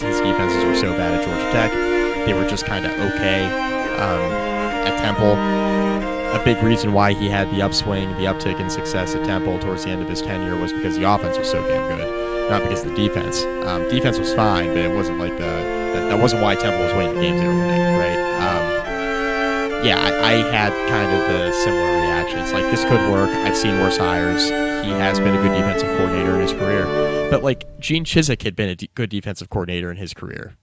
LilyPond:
<<
  \new Staff \with { instrumentName = "violin" } { \time 4/4 \tempo 4 = 70 ais'4 f''2 g''4~ | g''4 f''4 dis''4 f''4 | g''1~ | g''1~ |
g''2 f''2 | a''2 g''4 f''4 | g''4 a''4 g''4 a''8 g''8 | fis''4 e''2 d''4 | }
  \new Staff \with { instrumentName = "violin" } { \time 4/4 f'4 ais'2. | c''4. ais'4. c''8 ais'8~ | ais'1~ | ais'4 c''4 d''4 c''4~ |
c''2. d''4 | c''4. d''8 e''4 d''4 | c''2~ c''8 ais'8 a'4~ | a'4 b'4 a'8 g'8 fis'4 | }
  \new Staff \with { instrumentName = "viola" } { \time 4/4 d'8 c'8 d'8 dis'8 f'8 d'8 dis'4~ | dis'4. d'8 dis'4. d'8 | dis'1~ | dis'2 f'2 |
e'2 f'2~ | f'2 a'2 | g'4 f'4 e'2 | d'2 cis'4 a4 | }
  \new Staff \with { instrumentName = "cello" } { \time 4/4 ais8 a8 ais8 c'8 d'8 ais8 dis'8 d'8 | c'8 ais8 gis8 ais8 g4 ais4 | dis1 | dis'4 c'4 ais4 c'4~ |
c'2 a4 ais4 | f4 f'4 cis'4 d'4 | e'4 f'4 c'4 cis'4 | d'4 g4 a4 d4 | }
>>